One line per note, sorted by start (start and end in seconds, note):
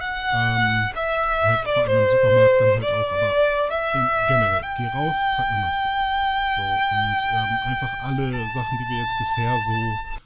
0.00 0.92 F#5
0.95 1.64 E5
1.65 1.86 D5
1.86 2.79 C5
2.81 3.70 D5
3.70 4.62 E5
4.62 8.31 G5
8.32 10.17 A5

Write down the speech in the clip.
Ähm, halt vor allem im Supermarkt dann halt auch, aber in, generell, geh raus, trag eine Maske. So, und ähm, einfach alle Sachen, die wir jetzt bisher so